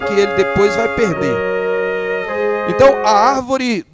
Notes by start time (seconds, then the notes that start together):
0.00 C#4 G#4 C#5 F5
1.11 F#3 A#4 D#5
2.26 G#3 G#4 C5
2.86 F#4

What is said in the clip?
que ele depois vai perder. Então, a árvore